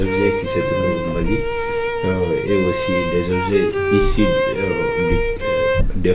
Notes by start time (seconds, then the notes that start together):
0.03 A#4
0.43 C5
1.24 A#4
2.46 C5
3.31 A#4
3.52 G#4
3.72 G4
4.17 C5
4.54 A#4
5.40 C5